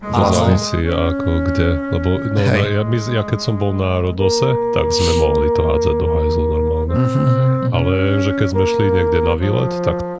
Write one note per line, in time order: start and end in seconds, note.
0.02 0.83 G#3
0.83 2.49 C#4
2.52 4.17 G#3
4.17 6.87 A#3
6.87 7.70 C4
7.72 8.53 C#4
8.53 9.36 A#3
9.39 10.19 F3